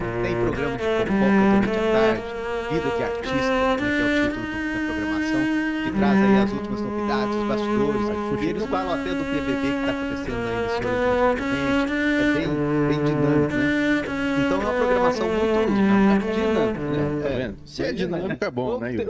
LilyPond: \new Staff \with { instrumentName = "cello" } { \time 4/4 \tempo 4 = 111 ais,4 ais8 a8 g4 a4 | ais2 c'4 d'4 | dis'2. g4 | gis1 |
cis'2. ais4 | b4 cis'4 d'4 d4~ | d4 d'4 cis'4 b4 | a4 g4 a4 d4 | }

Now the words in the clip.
Tem programa de fofoca durante a tarde. Vida de Artista, né? Que é o título do- da programação. Que É. traz aí as últimas novidades, os bastidores. E eles falam até do BBB que está acontecendo na emissora né, concorrente. É bem, bem dinâmico, né? Então é uma programação muito dinâmico é bom. dinâmica, né? gosto. Tá vendo? Se é bem dinâmico, é bom, o, né, te- Yuri?